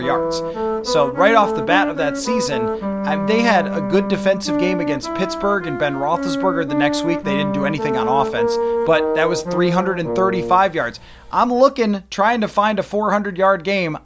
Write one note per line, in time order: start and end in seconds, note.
0.00 0.53 E3
0.53 0.81 A3
0.85 1.12 B3
1.12 1.40 C#4
1.40 1.66 A3
1.66 1.94 D4
1.94 2.22 C#4
2.24 2.48 B3
2.48 2.76 A3
2.80 4.44 G3
4.44 4.99 D4
5.03 5.58 E4
5.59 6.11 F4
6.11 6.66 C#4
6.66 7.22 D4
7.22 7.76 G3
7.76 8.32 A3
8.35 8.90 A#3
8.91 9.44 D#3
9.44 9.99 F3
10.03 10.58 A#2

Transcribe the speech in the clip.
yards. So, right off the bat of that season, uh, they had a good defensive game against Pittsburgh and Ben Roethlisberger the next week. They didn't do anything on offense, but that was 335 yards. I'm looking, trying to find a 400 yard game.